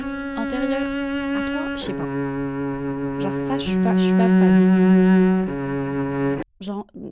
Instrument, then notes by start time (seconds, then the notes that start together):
cello
0.00 C#4
1.86 C#3
3.65 F#3
5.47 C#3